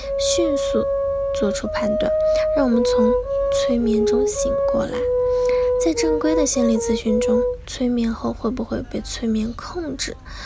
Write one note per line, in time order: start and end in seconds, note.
0.00 1.62 C#5
1.63 2.70 D#5
2.70 3.22 B4
3.22 3.76 C#5
3.79 4.32 G#4
4.32 4.86 C#5
4.88 5.94 B4
5.94 6.21 A#4
6.21 6.48 B4
6.52 6.74 C#5
6.74 7.01 A#4
7.05 7.59 B4